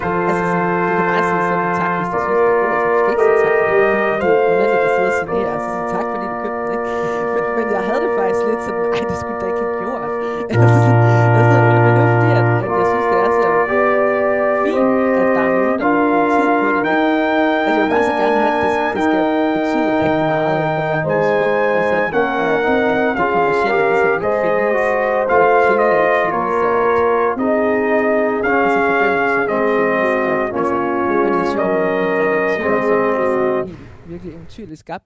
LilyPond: <<
  \new Staff \with { instrumentName = "trumpet" } { \time 4/4 \tempo 4 = 57 c''2 d''4 dis''4 | f''4 d''2.~ | d''2 ais'2 | d''2 dis''4 f''4 |
g''4 gis''4 g''2 | gis''4 fis''4 f''4 dis''4 | f''8 dis''8 cis''4 dis''4 f''4 | dis''4 cis''4 dis''2 | }
  \new Staff \with { instrumentName = "horn" } { \time 4/4 a'2 ais'2 | c''4 ais'2.~ | ais'2 f'2 | ais'4 d''4 c''4 ais'4~ |
ais'1 | c''4 ais'4 gis'8 ais'8 c''4~ | c''4 ais'4 gis'2~ | gis'8 fis'8 f'4 ais'4 gis'8 fis'8 | }
  \new Staff \with { instrumentName = "trombone" } { \time 4/4 f'2. g'4 | f'1~ | f'2 d'2 | f'4 g'2 f'4 |
dis'4 d'4 dis'2~ | dis'4 cis'8 dis'8 f'8 g'8 gis'8 fis'8 | f'2 dis'4 cis'4 | c'4 cis'2 c'4 | }
  \new Staff \with { instrumentName = "tuba" } { \time 4/4 f2 ais4 a8 g8 | a4 ais2.~ | ais2 ais,2 | ais4 b4 c'4 d'4 |
dis'4 ais4 dis'4 dis4 | gis4 ais8 c'8 cis'4 gis4 | a4 ais4 c'4 cis'4 | gis4 ais8 gis8 fis4 gis4 | }
>>